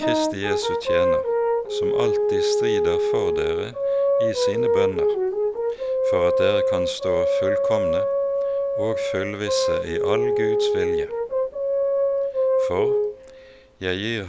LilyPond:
\new Staff \with { instrumentName = "horn" } { \time 4/4 \tempo 4 = 146 dis'4 gis'8 ais'8 c''4 ais'4 | gis'1~ | gis'4 cis''4. b'8 ais'4 | gis'8 fis'8 gis'8 ais'8 c''2~ |
c''4 cis''2.~ | cis''2. c''4 | gis'2. ais'8 c''8 | cis''2 c''4 gis'4 | }